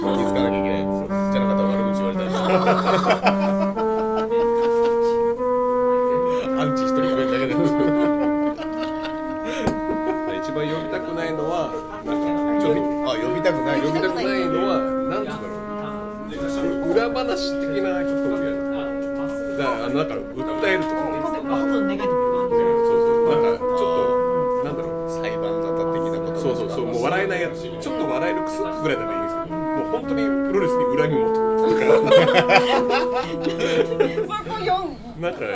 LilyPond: \new Staff \with { instrumentName = "bassoon" } { \time 4/4 \tempo 4 = 56 g,4 g4 fis4 g8 a8 | ais4 b4 c'4 d'4 | dis'2.~ dis'16 d'8.~ | d'16 dis'4 c'4 gis4 cis'8.~ |
cis'2. dis'4 | cis'8 b8 ais4 b4 e4~ | e2 dis'4 e'8 dis'8 | cis'8 b8 a4 b4 e4 | }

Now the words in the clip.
づかなきゃいけない。じゃなかったら悪口言われたりしてアンチ一人増えるだけで一番呼びたくないのはなんかちょっとあ呼びたくない。呼びたくないのはなんつうんだろう裏話的な人をやる。だからあのなんか訴えるとか、ね、カテプロ初のネガティブそうそう。なんかちょっとなんだろう。裁判沙汰的なことそうそうそうもう笑えないやつ。ちょっと笑えるクスッぐらいだったらいいんですけど、もう本当にプロレスに恨み持ってとかそこ読んなんか